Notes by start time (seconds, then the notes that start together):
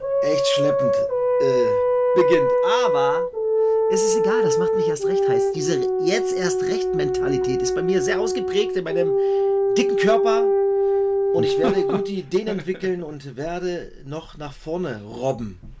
0.00 C#5
1.09 B4
3.33 A4
4.99 G4
5.53 F#4
8.88 G4